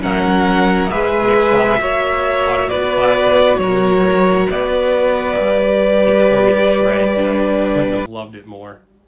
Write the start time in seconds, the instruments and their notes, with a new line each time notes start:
0.00 cello F#3, viola C#4, violin A#4 F#5
0.88 cello G#3, viola G#4, violin B4 E5
1.79 cello A#3, viola F#4, violin C#5
2.68 cello B3, violin B4 D5
3.57 cello F#3, violin A#4 C#5
4.49 cello B3, violin B4 D5
5.40 cello G3, viola G4
7.16 viola D4